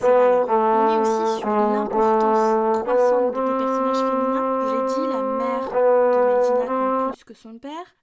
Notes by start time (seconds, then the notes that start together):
0.01 B3
0.47 A3
1.42 G#3
1.92 A3
2.85 B3
3.32 C4
5.73 B3
6.66 C4